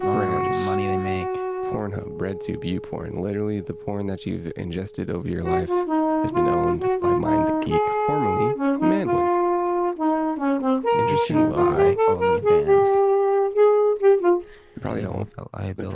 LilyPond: \new Staff \with { instrumentName = "saxophone" } { \time 4/4 \tempo 4 = 133 fis'1 | gis'1~ | gis'1 | fis'8 f'8 dis'4 f'4 fis'8 f'8 |
dis'4 gis'2 cis'8 dis'8 | f'2 dis'4 cis'8 c'8 | ais'4 dis'8 f'8 g'8 a'8 ais'8 gis'8 | g'2 gis'4 g'8 f'8 | }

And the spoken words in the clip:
I wonder how Brands. money they make. Pornhub, RedTube, YouPorn. Literally, the porn that you've ingested over your life has been owned by MindGeek, formerly Manwin. Interesting logo. buy OnlyFans. They probably don't. with They're liability.